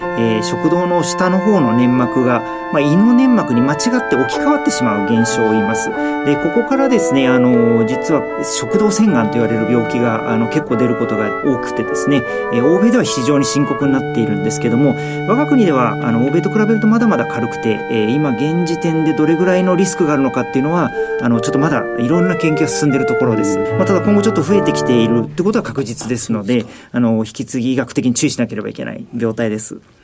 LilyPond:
<<
  \new Staff \with { instrumentName = "trumpet" } { \time 4/4 \tempo 4 = 76 a''1~ | a''4 g''8 fis''4 g''4 fis''8~ | fis''8 e''2. fis''8~ | fis''4. e''4 d''4.~ |
d''8 cis''4 fis''2~ fis''8~ | fis''4. g''2~ g''8~ | g''2. d''4 | e''8 f''16 g''16 f''8 e''4. d''4 | }
  \new Staff \with { instrumentName = "horn" } { \time 4/4 c''2.~ c''8 d''8~ | d''8 a'2.~ a'8~ | a'8 b'4 a'2~ a'8~ | a'2 g'8 fis'4 b'8~ |
b'8 a'2.~ a'8~ | a'4. ais'2~ ais'8~ | ais'2~ ais'8 a'8 g'8 f'8 | ais'4 a'4. g'8 fis'4 | }
  \new Staff \with { instrumentName = "trombone" } { \time 4/4 f'1~ | f'8 e'4 d'4 a4 d'8~ | d'8 b4 cis'8 d'8 e'8 cis'8 d'8~ | d'4. cis'4 d'8 cis'8 b8~ |
b8 e'4 d'2~ d'8~ | d'1~ | d'1~ | d'2 cis'4 a4 | }
  \new Staff \with { instrumentName = "tuba" } { \time 4/4 f2 f'8 e'4 d'8~ | d'8 cis'4 d'4 cis'4 d'8~ | d'8 e'4 a8 b8 cis'8 a8 d8 | e8 fis8 g8 a4 b8 a8 gis8~ |
gis8 a4 d2~ d8~ | d4. g2~ g8~ | g2~ g8 a8 ais4 | a8 g8 a4 a,4 d4 | }
>>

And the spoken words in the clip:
えー、食道の下の方の粘膜が、まあ、胃の粘膜に間違って置き換わってしまう現象を言います。で、ここからですね、あの、実は食道洗顔と言われる病気が、あの、結構出ることが多くてですね、えー、欧米では非常に深刻になっているんですけども、我が国では、あの、欧米と比べるとまだまだ軽くて、えー、今時点でどれぐらいのリスクがあるのかっていうのは、あの、ちょっとまだいろんな研究が進んでいるところです。まあ、ただ今後ちょっと増えてきているってことは確実ですので、あの、引き継ぎ医学的に注意しなければいけない病態です。